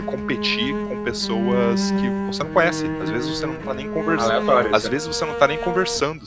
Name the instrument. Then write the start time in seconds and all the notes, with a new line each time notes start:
cello
0.00 G#3
1.19 G3
2.39 D#3
3.63 G#3
4.82 A#3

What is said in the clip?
competir com pessoas que você não conhece. Às vezes você não tá nem conversando. Aleatório. Às certo? vezes você não tá nem conversando,